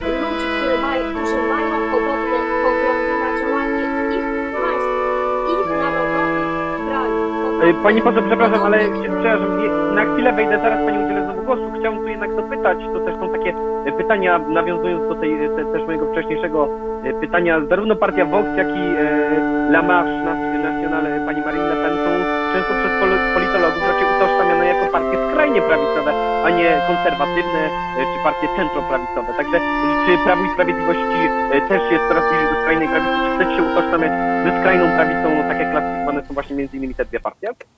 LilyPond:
<<
  \new Staff \with { instrumentName = "flute" } { \time 4/4 \tempo 4 = 53 e''4 cis''4 b'4 a'4 | d''2 cis''2 | d''4 fis''4 e''2~ | e''1 |
fis''1~ | fis''4 g''4 e''4 f''4 | a''2 ais''4 a''4 | g''2 f''2 | }
  \new Staff \with { instrumentName = "oboe" } { \time 4/4 b'4 a'2.~ | a'4 gis'4 a'2~ | a'1~ | a'1~ |
a'2. d''4~ | d''2 c''2~ | c''2 d''4 a'4 | d''4 c''8 ais'8 a'2 | }
  \new Staff \with { instrumentName = "clarinet" } { \time 4/4 e'1 | fis'4 e'2. | d'2 cis'2~ | cis'1 |
d'2. a'4~ | a'4 g'2 f'4~ | f'1~ | f'4 e'4 c'2 | }
  \new Staff \with { instrumentName = "bassoon" } { \time 4/4 gis4 a4 b4 cis'4 | b4 e4 a4 g4 | fis8 e8 d4 a2~ | a1 |
d2. d'4 | c'4 b4 c'8 ais8 a8 f8~ | f4 f'4 d'4 c'4 | ais4 c'4 f2 | }
>>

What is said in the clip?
ludzi, które maj, którzy mają podobne poglądy na działanie w ich państwach, ich narodowych krajach. Podobne, Y, Pani poseł, przepraszam, podobne ale chcia- przepraszam, na chwilę wejdę, zaraz Pani udzielę znowu głosu. Chciałem tu jednak dopytać, to też są takie y, pytania, nawiązując do tej y, te, też mojego wcześniejszego pytania, zarówno partia Vox, jak i y, La Marche Nationale pani Marine Le Pen są często przez politologów raczej utożsamiane jako partie skrajnie prawicowe, a nie konserwatywne czy partie centroprawicowe. Także czy Prawo i Sprawiedliwości też jest coraz bliżej do skrajnej prawicy, czy chcecie się utożsamiać ze skrajną prawicą, tak jak klasyfikowane są właśnie między innymi te dwie partie?